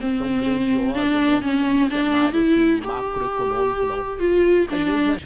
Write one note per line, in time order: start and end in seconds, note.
0.00 0.94 C4
0.94 1.41 D4
1.41 1.88 C#4
1.90 2.32 D4
2.32 2.79 E4
2.84 4.19 G4
4.19 4.66 F4
4.70 5.17 D4